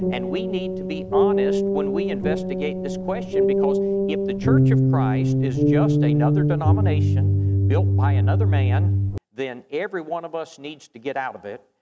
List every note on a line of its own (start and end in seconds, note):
0.00 1.10 F#3
1.10 2.21 G3
2.22 3.31 F#3
3.31 4.42 G3
4.43 5.54 C3
5.54 6.63 D3
6.63 9.13 G2